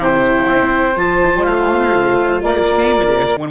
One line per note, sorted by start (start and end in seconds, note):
0.00 0.47 C3
0.00 0.94 E4
0.00 2.43 C5
0.00 0.98 G5
0.47 0.96 C4
0.95 1.44 F3
0.95 3.37 F4
0.95 1.43 A5
1.43 2.42 A3
1.43 2.40 F5
2.42 3.37 A#3
2.42 3.37 A#4
2.42 3.37 D5